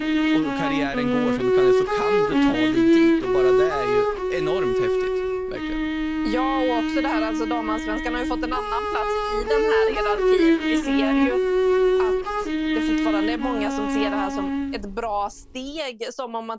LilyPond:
\new Staff \with { instrumentName = "viola" } { \time 4/4 \tempo 4 = 130 dis'4 cis'4 b4 fis'4 | gis'4 cis'8 dis'8 e'4 fis'4 | gis'4 fis'2. | dis'1~ |
dis'2~ dis'8 gis'4.~ | gis'8 a'4 gis'8 fis'8 e'8 dis'8 cis'8~ | cis'8 fis'2 gis'8 dis'4~ | dis'4 cis'2. | }